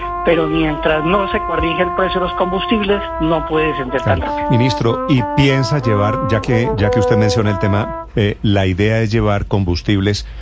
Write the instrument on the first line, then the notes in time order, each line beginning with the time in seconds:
trombone
0.00 F4
0.32 G4
0.65 E4
0.93 F4
2.89 E4
3.52 F4
3.88 E4
4.19 D4
4.84 C4
5.18 D4
5.47 E4
5.80 C4
6.49 B3
6.61 A3
6.80 B3
7.42 E4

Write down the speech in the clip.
Pero mientras no se corrige el precio de los combustibles, no puede descender tan rápido. Ministro, ¿y piensa llevar, ya que, ya que usted menciona el tema, eh, la idea es llevar combustibles